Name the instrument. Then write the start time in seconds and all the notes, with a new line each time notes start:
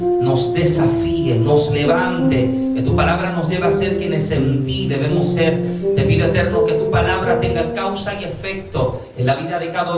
tuba
0.00 F4
0.75 E4
1.46 A3
1.84 B3
2.18 C4
2.90 F3
3.61 G3
4.35 C3
5.09 F3
5.81 G3
6.51 A3
7.23 A#3